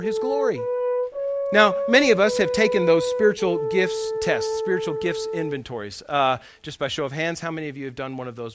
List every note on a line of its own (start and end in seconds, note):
0.00 0.54 A4
0.54 1.11 B4
1.12 2.22 C#5
2.22 3.35 B4
3.38 5.64 A4